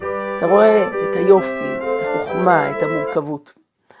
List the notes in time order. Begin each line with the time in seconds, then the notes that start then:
0.00 G3 G4 B4 D5
0.45 F#3 A4 C5
0.90 G3 G4 B4
1.35 C4 C5 E5
1.80 A3 C4 F5
2.03 D4
2.26 G3 E4 B4 G5
2.49 F5
2.71 A3 C5 E5
3.06 F5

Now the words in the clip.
אתה רואה את היופי, את החוכמה, את המורכבות.